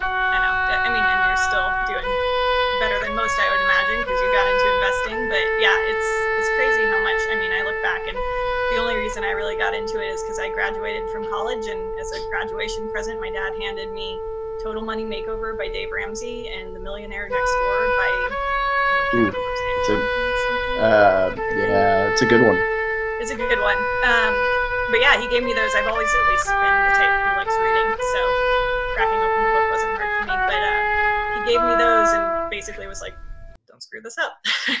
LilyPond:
\new Staff \with { instrumentName = "oboe" } { \time 4/4 \tempo 4 = 59 fis'2 b'4 cis''4 | b'4 a'2. | b'4 a'2.~ | a'1~ |
a'4 b'4 cis''4 b'4~ | b'4 a'2 b'4~ | b'4 c''8 d''8 g'4 a'8 b'8~ | b'8 a'4 gis'16 fis'16 gis'4 e'4 | }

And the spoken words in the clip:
I know. I mean, and you're still doing better than most, I would imagine, because you got into investing. But yeah, it's it's crazy how much. I mean, I look back and the only reason I really got into it is because I graduated from college, and as a graduation present, my dad handed me Total Money Makeover by Dave Ramsey and The Millionaire Next Door by oh, I can't Ooh, remember his name. Jonathan a, something. Uh, yeah, it's a good one. It's a good one. Um, but yeah, he gave me those. I've always at least been the type who likes reading, so cracking open the book wasn't hard for me. But uh, he gave me those and basically was like, "Don't screw this up."